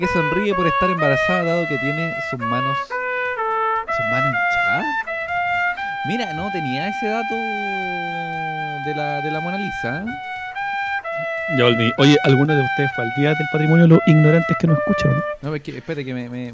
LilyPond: \new Staff \with { instrumentName = "trumpet" } { \time 4/4 \tempo 4 = 125 b'4 cis''4 dis''4 e''4~ | e''4 cis''4 b'4 a'4 | e''4 f''4 a''8 e''8 f''4 | g''1~ |
g''1~ | g''4 fis''4 g''4 e''4~ | e''4 fis''4 g''4 fis''4~ | fis''4 e''4. d''4. | }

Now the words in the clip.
que sonríe por estar embarazada dado que tiene sus manos sus manos hinchadas. Mira, no tenía ese dato de la, de la Mona Lisa. Ya volví. Oye, ¿alguno de ustedes fue al día del patrimonio los ignorantes que no escucharon? no? No, es que, espérate, que me, me-